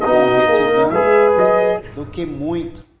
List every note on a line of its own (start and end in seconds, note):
0.00 0.46 B3
0.00 0.93 D#4
0.00 0.88 D#5
0.07 0.49 F#4
0.46 0.90 A#3
0.46 0.67 G#4
0.67 0.89 A#4
0.89 1.35 G#3
0.89 1.82 G#4
0.89 1.80 B4
0.89 1.33 E5
1.36 1.80 F#3
1.36 1.82 D#5